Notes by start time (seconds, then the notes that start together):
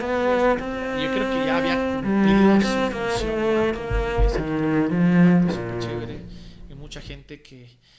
0.00 B3
0.59 C4
2.03 G3
2.62 C4
2.91 A#3
3.19 A3
3.74 A#3
4.37 D#3
4.90 F3
5.53 A#2